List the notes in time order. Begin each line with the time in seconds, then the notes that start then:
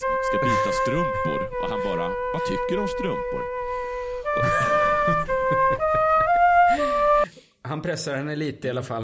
0.01 C5
1.50 B4
4.24 D5
5.27 C5
5.78 D#5
6.27 F5
6.77 D5